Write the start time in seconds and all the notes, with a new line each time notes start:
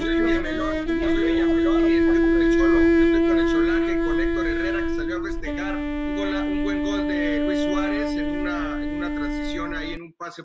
0.00 E4
0.43 D#4
0.86 E4
5.44 D4